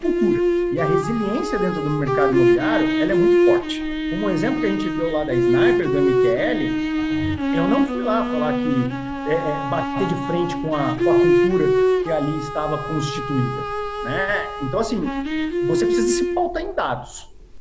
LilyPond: \new Staff \with { instrumentName = "viola" } { \time 4/4 \tempo 4 = 116 f'4. g'8 gis'2 | g'8 f'8 dis'4 f'4 dis'4~ | dis'2~ dis'16 f'4 fis'8.~ | fis'16 dis'2 cis'4 b8.~ |
b4~ b16 cis'2~ cis'8.~ | cis'8. dis'8 f'4 fis'4 gis'8.~ | gis'1~ | gis'4 cis'8 dis'8 f'2 | }